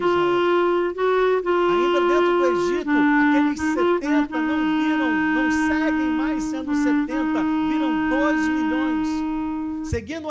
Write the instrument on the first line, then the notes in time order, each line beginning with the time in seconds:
clarinet
0.00 F4
0.94 F#4
1.43 F4
2.84 D4
3.55 D#4
3.75 F4
4.02 D4
4.29 D#4
6.64 D4
7.07 D#4